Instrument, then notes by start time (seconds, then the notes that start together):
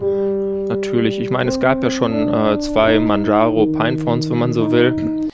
tuba
0.00 G3
1.44 C4
2.10 D4
2.84 D#4
3.53 D#3
4.59 D#4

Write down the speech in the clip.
Ja, natürlich. Ich meine, es gab ja schon äh, zwei Manjaro Pinephones, wenn man so will.